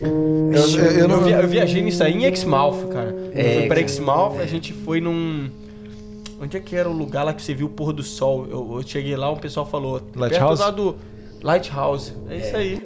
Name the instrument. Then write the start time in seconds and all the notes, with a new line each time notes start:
tuba
0.01 D#3
1.13 F3
2.22 F#3
3.33 C#3
4.43 G#3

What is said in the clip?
É Eu- eu- eu Eu, não- via- eu viajei nisso aí em Exmouth, cara. É, eu fui pra Exmouth, a gente foi num... Onde é que era o lugar lá que você viu o pôr do sol? Eu, eu cheguei lá, um pessoal falou... Lighthouse? Perto lá do... Lighthouse. É isso aí.